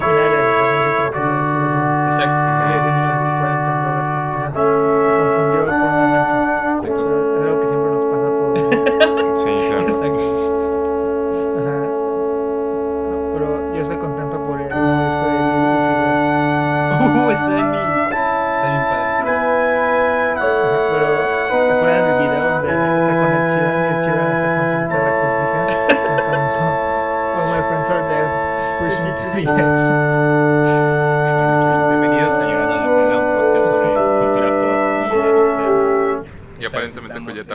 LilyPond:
<<
  \new Staff \with { instrumentName = "trumpet" } { \time 4/4 \tempo 4 = 53 cis''4 d''2. | e''4 fis''4 e''2~ | e''1~ | e''4 fis''2~ fis''8 e''8 |
a''4 gis''4 fis''2 | gis''2 a''2~ | a''2 fis''2~ | fis''2 e''2 | }
  \new Staff \with { instrumentName = "horn" } { \time 4/4 a'1~ | a'1~ | a'1~ | a'1~ |
a'4 b'4 cis''4 b'4~ | b'2 cis''2~ | cis''2 a'2~ | a'4 b'2 a'8 g'8 | }
  \new Staff \with { instrumentName = "trombone" } { \time 4/4 e'4 fis'2. | cis'4 d'4 cis'2~ | cis'1~ | cis'4 d'2. |
e'2. dis'4 | e'1~ | e'2 d'2~ | d'2. cis'4 | }
  \new Staff \with { instrumentName = "tuba" } { \time 4/4 a4 d2. | a4 d'4 a2~ | a1~ | a4 d2 d'4 |
cis'4 b4 a4 b4 | e2 a2~ | a2 d2 | d'8 cis'8 b8 a8 g4 a4 | }
>>